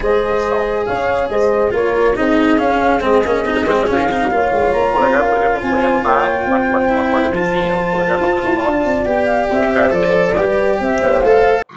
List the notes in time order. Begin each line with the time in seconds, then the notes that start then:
0.00 G#3 G#4 C5 D#5
0.85 C#4 C#5 F5
1.28 G#3 C5 D#5
1.70 A#3 F4 A#4 C#5
2.15 C4 D#4 G#4 D#5
2.57 C#4 F5
3.00 G#3 C4 D#5
3.25 A#3 C#4
3.44 C4 D#4
3.66 G#3 C4
3.86 C#4 F5
4.10 C4 D#4
4.31 A#3 F4 C#5
4.51 G#3
4.72 A#3 A#5
4.96 C4 C5
5.15 C#4 A#4 F5
5.61 C4 C5 G#5
6.03 A#3 C#5 G5
6.45 C4 C5
6.89 E4
7.30 F3 F4 A5
8.21 F4
8.44 E4
8.64 D4 D5
8.84 C4
9.05 B3 G4 G5
9.25 F5
9.50 C4 E5
9.72 C5
9.90 F3 A4 D5
10.35 G3 G4 B4
10.79 C4 C5 E5
11.02 B3
11.20 A3 A4 F5